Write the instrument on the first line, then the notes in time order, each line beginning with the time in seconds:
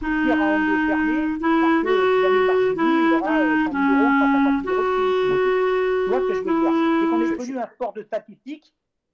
clarinet
0.01 D#4
1.40 E4
1.84 F#4
2.75 E4
3.23 D#4
3.70 C#4
4.63 F#4
6.44 E4